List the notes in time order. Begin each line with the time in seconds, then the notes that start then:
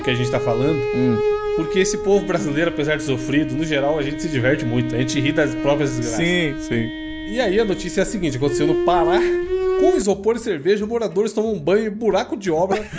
0.00 G#4
2.13 D#4
8.45 F4
9.47 F#4